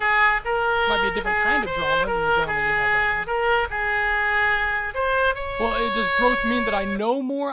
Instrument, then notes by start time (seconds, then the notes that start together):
oboe
0.00 G#4
0.44 A#4
1.24 G#4
1.65 C5
2.06 A#4
2.46 G#4
3.26 A#4
3.70 G#4
4.94 C5
5.34 C#5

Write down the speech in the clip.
It might be a different kind of drama than the drama you have right now. Well, does growth mean that I know more?